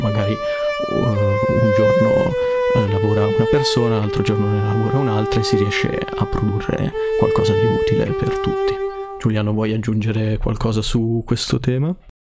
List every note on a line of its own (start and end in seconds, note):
0.00 1.14 D5
1.14 2.29 C5
2.30 2.87 B4
2.87 4.02 A4
4.04 6.91 G4
6.91 8.06 A4
8.07 9.23 G4